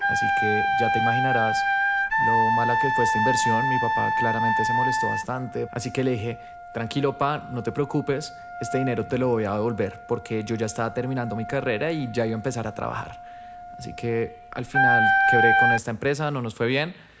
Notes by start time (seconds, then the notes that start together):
0.00 G5
2.10 A5
5.25 F5
14.74 G5